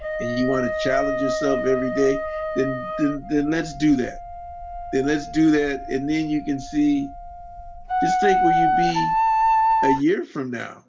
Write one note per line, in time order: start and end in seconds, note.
0.00 3.15 D#5
3.15 7.86 F5
7.86 8.91 F#5
8.93 9.99 A5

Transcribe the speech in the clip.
and you want to challenge yourself every day, then then then let's do that then let's do that. And then you can see, just think where you be a year from now.